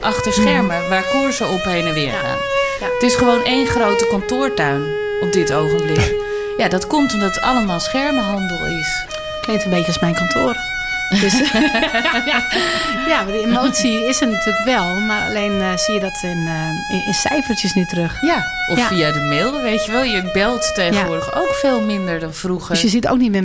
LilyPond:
\new Staff \with { instrumentName = "violin" } { \time 4/4 \tempo 4 = 86 b'4 cis''4 dis''4 cis''4 | b'4 ais'4 gis'2~ | gis'2 e''4 dis''4 | fis''4 dis''4. e''8 fis''4 |
gis''4 fis''4 e''4 dis''4~ | dis''8 e''8 fis''4 dis''4 gis''4~ | gis''2 fis''4 e''4 | dis''8 e''16 fis''16 dis''4 cis''2 | }